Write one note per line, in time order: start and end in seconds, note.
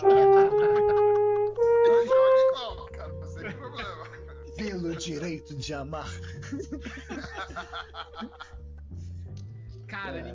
0.02 0.49 G4
0.49 1.52 G#4
1.57 2.07 A#4
2.07 2.58 C5
2.58 8.78 A#4